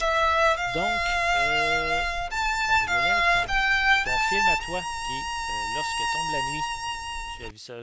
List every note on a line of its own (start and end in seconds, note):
0.00 0.56 E5
0.56 2.29 F5
2.31 2.87 A5
2.87 3.45 F5
3.48 4.05 G5
4.05 4.60 A5
4.60 7.49 A#5